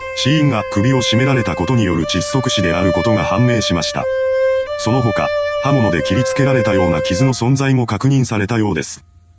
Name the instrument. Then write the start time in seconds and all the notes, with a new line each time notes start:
violin
0.00 C5
2.01 D5
4.00 C5
4.66 D5
5.98 C5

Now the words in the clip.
死因が首を絞められたことによる窒息死であることが判明しました。その他、刃物で切りつけられたような傷の存在も確認されたようです。